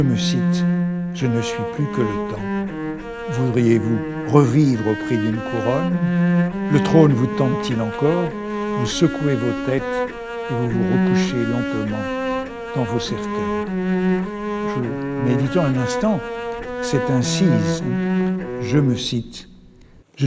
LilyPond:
\new Staff \with { instrumentName = "cello" } { \time 4/4 \tempo 4 = 101 f2 ais4 gis4 | g8 dis8 ais4 dis2 | dis'4 c'4 f4 g4 | gis4 ais4 gis4 cis'4~ |
cis'8 b8 ais4 fis4 cis'4 | c'4 ais4 gis4 fis4 | gis4 cis4 cis'8 b8 ais4 | b4 e4 fis4 b,4 | }